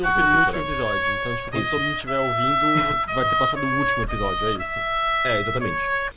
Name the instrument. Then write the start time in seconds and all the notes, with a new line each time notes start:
oboe
0.02 F#4
0.52 C#5
1.51 D#5
2.06 E5
3.07 D#5
3.55 C#5
4.08 D#5
4.58 E5
5.60 C#5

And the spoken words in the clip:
segunda penúltimo temporada. episódio. Então, tipo, quando Isso. todo mundo estiver ouvindo, vai ter passado o último episódio, é isso. É, exatamente.